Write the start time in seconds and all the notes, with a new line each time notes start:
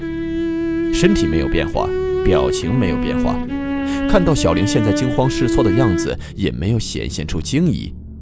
0.00 E4
1.74 F#4
2.62 B3
3.49 C#4
4.35 D4
5.22 E4